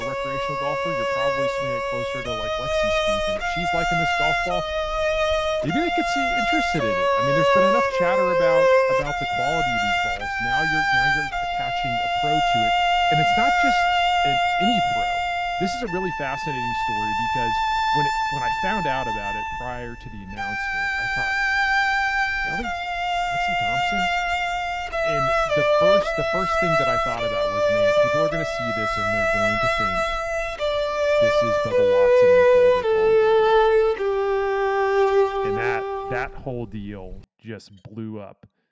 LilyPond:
\new Staff \with { instrumentName = "violin" } { \time 4/4 \tempo 4 = 53 cis''2 dis''4 f''4 | dis''4 f''4 cis''4 c''4 | f''4 g''4 f''2~ | f''2 a''2~ |
a''2 g''2 | f''2 e''8 d''8 e''4 | d''4 e''2 d''4 | b'4 a'4 g'2 | }